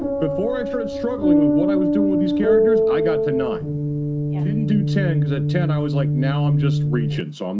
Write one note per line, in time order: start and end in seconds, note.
0.00 1.20 C#4
1.21 2.41 D4
2.42 3.61 A3
3.61 7.21 D3